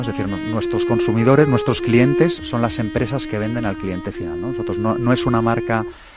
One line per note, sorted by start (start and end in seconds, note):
0.00 0.27 C#4
0.27 0.57 D#4
0.58 1.16 F4
1.16 1.75 G#4
1.78 2.34 F4
2.34 4.13 D#4
4.14 5.92 F4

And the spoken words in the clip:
Es decir, nuestros consumidores, nuestros clientes son las empresas que venden al cliente final, ¿no? Nosotros no, no es una marca